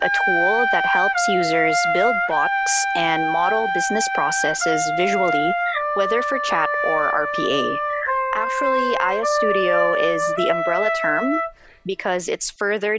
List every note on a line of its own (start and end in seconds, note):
0.00 1.14 G5
1.14 2.29 F5
2.30 4.60 G5
4.60 5.74 F5
5.74 8.05 D5
8.07 9.22 C5
9.22 10.36 D5
10.36 11.52 E5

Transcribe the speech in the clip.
a tool that helps users build bots and model business processes visually, whether for chat or RPA. Actually, Aiah Studio is the umbrella term because it's further